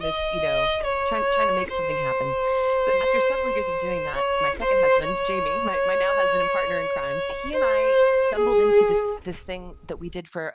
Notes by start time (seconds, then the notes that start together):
0.00 D#5
0.83 C#5
1.69 C5
4.14 C#5
4.61 C5
5.02 C#5
7.53 C5
8.34 G#4